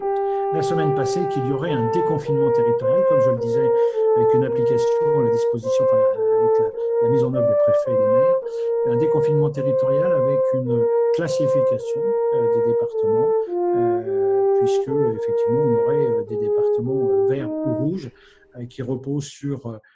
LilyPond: \new Staff \with { instrumentName = "horn" } { \time 4/4 \tempo 4 = 107 g'2. a'4 | ais'4 c''4 ais'4 a'4 | ais'2 c''4 a'4 | ais'4 d''4 c''4 ais'4~ |
ais'4 c''2 ais'4 | c''4 ais'2 a'4 | f'4 g'4. a'8 ais'4~ | ais'4 gis'4 g'4 dis'4 | }